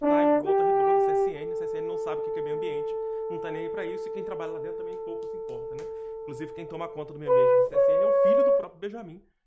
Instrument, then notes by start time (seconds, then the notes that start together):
horn
0.01 D4
0.44 G4
1.34 A4
7.26 B4
7.73 C#5